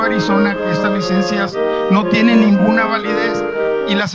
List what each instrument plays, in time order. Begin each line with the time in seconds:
0.00 bassoon G#2, horn C4, clarinet D#4 G#4
0.25 horn C#4, clarinet A#4
0.49 bassoon G#3, horn D#4, clarinet G#4 C5
0.75 bassoon G3
0.98 bassoon F3, horn F4, clarinet C#5
1.50 bassoon D#3, horn A#3, clarinet G4 D#5
1.99 bassoon F3, horn G#3, clarinet F4 C#5
2.25 bassoon G3, horn A#3
2.49 bassoon G#3, horn C4, clarinet D#4 C5
2.78 clarinet G#4
3.02 bassoon D3, horn F4, clarinet A#4
3.53 bassoon D#3, horn D#4, clarinet G4
3.78 horn C#4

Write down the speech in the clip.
de Arizona que estas licencias no tienen ninguna validez y las